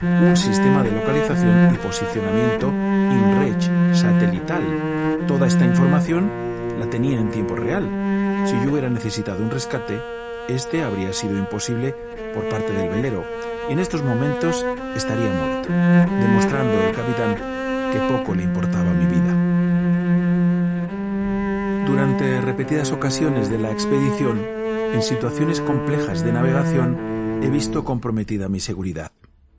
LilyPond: \new Staff \with { instrumentName = "cello" } { \time 4/4 \tempo 4 = 69 f8 g8 a8 f8 ais8 a8 g4 | f4 dis4 f4 ais,4~ | ais,4 g4 ais2~ | ais2 a4 ais4 |
b4 c'4 f8 g8 a8 ais8 | c'4 f2. | g2 c4 gis4 | a4 d4 e4 a,4 | }